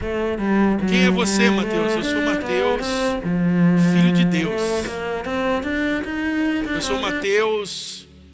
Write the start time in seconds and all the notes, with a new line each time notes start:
0.01 A3
0.38 G3
0.81 F#3
1.22 G3
1.62 A3
2.02 D4
2.41 B3
2.79 C4
3.23 F3
4.43 A3
4.86 A#3
5.24 C4
5.63 D4
6.04 D#4
6.65 D4
6.83 C4
7.05 D4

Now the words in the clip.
Quem é você, Mateus? Eu sou Mateus, filho de Deus. Eu sou Mateus,